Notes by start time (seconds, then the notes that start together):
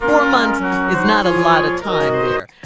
0.00 A#3 C#4 F4 A#4
0.32 G#3
0.58 F#3 F#4
0.91 D#4 C5
1.21 F3 F4 G#4 C#5
1.80 D#3 F#4 A#4 D#5
2.12 C5